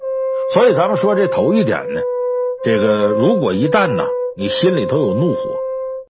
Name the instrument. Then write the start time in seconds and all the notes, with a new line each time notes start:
horn
0.00 C5
1.75 B4
2.58 C5
3.47 B4
4.37 C5